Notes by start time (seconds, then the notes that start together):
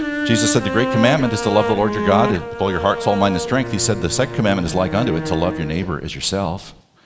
0.00 D4
0.59 C4
1.21 A#3
1.77 G#3
2.36 A#3
3.52 A#2
4.65 D#3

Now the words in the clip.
Jesus said, The great commandment is to love the Lord your God with all your heart, soul, mind, and strength. He said, The second commandment is like unto it, to love your neighbor as yourself.